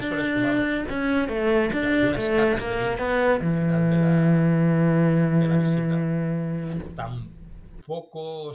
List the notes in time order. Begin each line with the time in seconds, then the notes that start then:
0.00 D4
0.89 C#4
1.28 A3
1.72 D4
2.15 A3
2.58 A#3
2.98 B3
3.41 E3